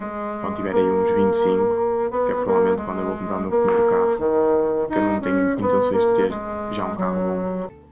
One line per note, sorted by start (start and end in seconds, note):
0.00 0.69 G#3
0.71 2.10 A#3
2.10 2.45 B3
2.46 2.77 A#3
2.77 3.46 G#3
3.49 4.18 A#3
4.18 4.88 D#3
4.89 5.21 D#4
5.21 5.56 C#4
5.61 5.92 B3
5.92 6.27 A#3
6.29 6.97 G#3
6.97 7.67 F#3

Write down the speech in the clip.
quando tiver aí uns 25, que é provavelmente quando eu vou comprar o meu primeiro carro, porque eu não tenho intenções de ter já um carro bom.